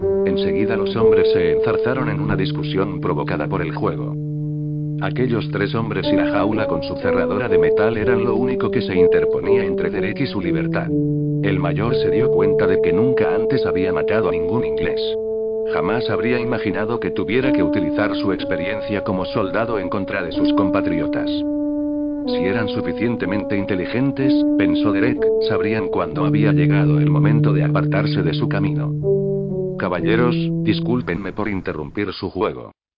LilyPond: \new Staff \with { instrumentName = "tuba" } { \time 4/4 \tempo 4 = 62 g4 a4 d2~ | d2~ d16 d'8 cis'8 b8 a16~ | a16 g4 a8 g8 fis8 e8 d8.~ | d16 a2.~ a8.~ |
a2 d'4 cis'4~ | cis'4 d'2 b4 | cis'4 d'4 a4 d4~ | d2 g8 fis8 e4 | }